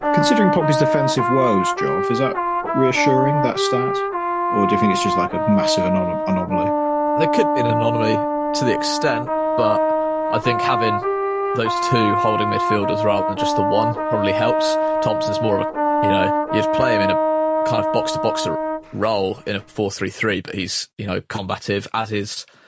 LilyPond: \new Staff \with { instrumentName = "trombone" } { \time 4/4 \tempo 4 = 102 d'4 dis'4 f'4 g'4 | f'8 e'8 d'4 g'4 f'4~ | f'4 dis'2 d'4~ | d'2.~ d'8. dis'16~ |
dis'4.~ dis'16 f'4 g'4 f'16~ | f'4.~ f'16 dis'4 d'4 dis'16~ | dis'2~ dis'8. d'4~ d'16 | dis'1 | }